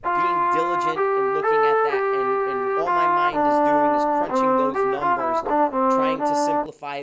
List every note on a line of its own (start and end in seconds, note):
0.04 0.95 F4
0.95 1.43 G4
1.43 1.90 A4
1.90 2.85 G4
2.86 3.33 F4
3.33 4.28 D4
4.29 4.74 C4
4.74 4.98 G4
5.01 5.19 F4
5.19 5.43 E4
5.49 5.71 D4
5.71 6.18 C4
6.18 6.65 D4